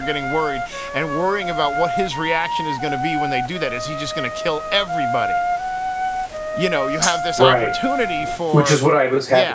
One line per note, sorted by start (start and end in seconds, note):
0.00 0.69 F5
0.70 1.39 C#5
1.39 2.09 F5
2.10 2.77 A#5
2.77 3.47 F#5
3.52 4.87 D#5
4.87 5.57 F5
5.57 6.27 F#5
6.30 6.98 D#5
6.98 8.38 F5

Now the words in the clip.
getting worried and worrying about what his reaction is going to be when they do that. Is he just going to kill everybody? You know, you have this Right. opportunity for which is what I was Yeah.